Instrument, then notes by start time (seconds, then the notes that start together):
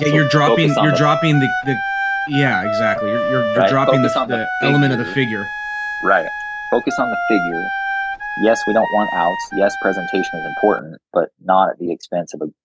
clarinet
0.00 D5
0.67 E5
1.31 F#5
1.64 G5
2.31 F#5
2.63 E5
2.96 D5
3.60 E5
4.28 F#5
4.91 G#5
6.87 F5
7.50 G5
8.19 G#5
8.81 A#5
9.50 G5